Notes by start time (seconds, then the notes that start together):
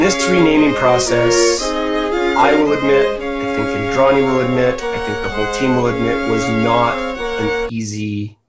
0.00 C#4 G#4 C#5 F5
0.54 G#3 C5 D#5
0.79 F#4
1.04 A#3 F4 A#4 C#5
1.58 C4 D#4 G#4 D#5
2.11 C#4 F4 F5
2.36 F#4 A#4
2.65 G#3 G#4 C5 D#5
3.17 C#4 C#5 F5
4.25 C4
4.77 A#3 A#4 F#5
5.29 G#3 G#4 C5
5.84 C#4 C#5 F5
6.91 C4
7.14 A#3 A#4 F#5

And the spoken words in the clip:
this renaming process, I will admit, I think Indrani will admit, I think the whole team will admit, was not an easy